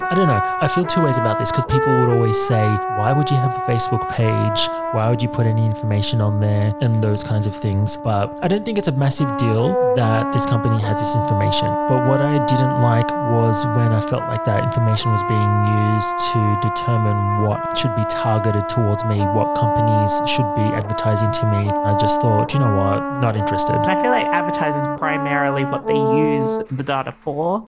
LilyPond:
\new Staff \with { instrumentName = "trombone" } { \time 4/4 \tempo 4 = 72 fis'4 e'4 a'8 g'8 fis'4~ | fis'4 e'4 d'2~ | d'2. cis'8 b8 | cis'4 d'2.~ |
d'4 e'4 f'2~ | f'4 e'2 d'4~ | d'4 e'4 d'4 cis'4 | d'2 cis'4 a4 | }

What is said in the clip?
I don't know. I feel two ways about this because people would always say, why would you have a Facebook page? Why would you put any information on there? And those kinds of things. But I don't think it's a massive deal that this company has this information. But what I didn't like was when I felt like that information was being used to determine what should be targeted towards me, what companies should be advertising to me. I just thought, you know what? Not interested. And I feel like advertising is primarily what they use the data for.